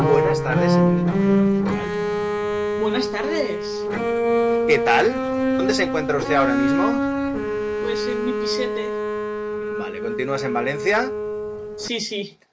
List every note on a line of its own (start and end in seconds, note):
0.00 0.52 D#3
0.52 1.09 F3
1.10 1.67 G3
1.68 3.95 G#3
3.96 5.06 A#3
5.06 6.20 C4
6.22 7.34 C#4
7.34 11.87 G#3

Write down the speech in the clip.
Buenas tardes, señorita Mariola Juncal. Buenas tardes. ¿Qué tal? ¿Dónde se encuentra usted ahora mismo? Pues en mi pisete. Vale, ¿continúas en Valencia? Sí, sí.